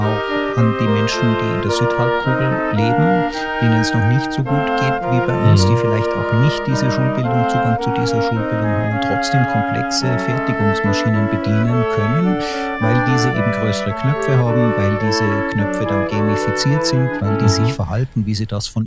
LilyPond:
<<
  \new Staff \with { instrumentName = "flute" } { \time 4/4 \tempo 4 = 108 dis''2. d''4 | dis''4 f''4 g''2 | f''4. dis''8 d''2 | dis''4 f''4 fis''8 f''8 dis''4 |
f''2 e''2~ | e''2 fis''4 g''8 fis''8 | e''2 d''4 cis''4 | d''4 cis''8 b'4. a'4 | }
  \new Staff \with { instrumentName = "oboe" } { \time 4/4 ais'4 c''2 ais'4~ | ais'8 a'8 ais'2. | c''4 ais'8 a'8 ais'2~ | ais'4 c''4 ais'4. gis'8~ |
gis'2 a'2~ | a'8 b'8 cis''4 d''2~ | d''4 cis''4 a'2~ | a'8 gis'8 a'4. gis'8 e'4 | }
  \new Staff \with { instrumentName = "clarinet" } { \time 4/4 g'2 f'2 | dis'4 d'4 dis'2 | c'4 f'2. | dis'4 c'4 cis'4 dis'4 |
cis'2.~ cis'8 d'8 | e'4 a'2 d'4 | b'4 a'8 g'8 fis'4 e'4 | d'8 e'8 fis'4 e'8. d'16 cis'4 | }
  \new Staff \with { instrumentName = "bassoon" } { \time 4/4 dis'8 d'8 c'8 ais8 a4 ais4 | c'4 ais4 dis'2 | a4 f4 ais4 gis4 | g4 a4 ais4 c'4 |
cis'4 cis4 fis8 gis8 a8 b8 | cis'4 a4 d'8 cis'8 b8 a8 | g4 a4 d4 a8 cis'8 | fis8 e8 d4 e4 a,4 | }
>>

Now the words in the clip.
auch an die Menschen, die in der Südhalbkugel leben, denen es noch nicht so gut geht wie bei uns, mhm. die vielleicht auch nicht diese Schulbildung, Zugang zu dieser Schulbildung haben und trotzdem komplexe Fertigungsmaschinen bedienen können, weil diese eben größere Knöpfe haben, weil diese Knöpfe dann gamifiziert sind, weil die mhm. sich verhalten, wie sie das von